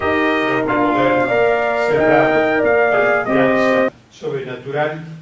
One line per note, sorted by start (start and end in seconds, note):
0.00 0.68 D#4
0.00 0.63 G4
0.00 0.96 A#4
0.00 0.65 D#5
0.67 1.29 D4
0.67 1.29 F4
0.67 1.98 F5
0.96 1.27 C5
1.27 1.94 A#3
1.27 2.92 A#4
1.27 1.92 D5
1.94 2.62 D#4
1.94 2.58 D#5
1.94 2.63 G5
2.58 3.26 A#3
2.58 3.23 D5
2.58 3.25 F5
2.93 3.25 G#4
3.25 3.88 C4
3.25 3.88 G4
3.25 3.88 C5
3.25 3.88 D#5